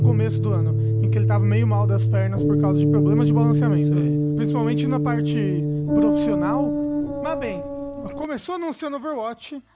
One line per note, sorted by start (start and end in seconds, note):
0.00 2.35 A2
2.36 5.87 D3
5.87 7.05 D4
7.06 8.24 C#4